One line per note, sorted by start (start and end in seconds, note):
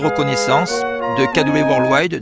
0.00 0.67 G#3
0.00 0.68 G#4
0.00 0.65 B4
0.00 0.67 F5
0.65 1.32 A#3
0.65 0.99 F#4
0.65 1.31 C#5
0.65 1.00 F#5
0.99 1.33 F4
0.99 1.33 A#5
1.32 1.99 C4
1.32 2.00 D#4
1.32 2.00 D#5
1.32 2.00 G#5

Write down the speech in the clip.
reconnaissance de KW Worldwide